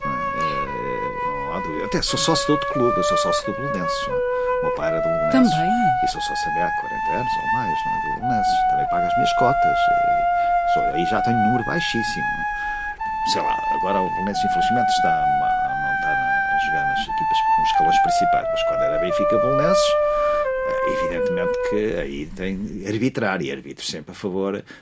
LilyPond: \new Staff \with { instrumentName = "flute" } { \time 4/4 \tempo 4 = 88 cis''4 b'2 cis''4 | d''4 cis''4 b'4 e''4 | fis''4 gis''4 a''2 | fis''4 f''2. |
fis''4 gis''2 a''4~ | a''4 fis''2 g''4~ | g''4 a''4 g''8 f''8 e''4 | d''2 c''4 b'4 | }